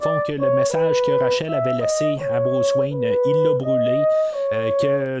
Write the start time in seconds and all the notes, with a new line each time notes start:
0.00 D5
0.38 C#5
0.70 B4
1.47 E5
1.80 D#5
2.18 C#5
2.90 B4
3.62 D#5
4.32 C#5